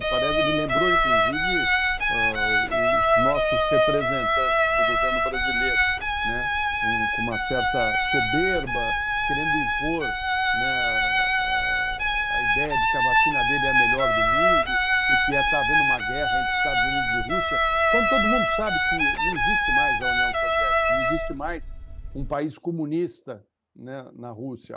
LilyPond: \new Staff \with { instrumentName = "violin" } { \time 4/4 \tempo 4 = 90 dis''4 e''4 fis''4 gis''8 fis''8 | e''4 dis''4 e''2 | fis''4 gis''2 fis''4~ | fis''4 gis''2 fis''4~ |
fis''2 gis''4 a''4 | gis''4 e''4 fis''4 gis''4 | fis''2 e''2 | fis''8 gis''16 a''16 gis''4 fis''8 e''4. | }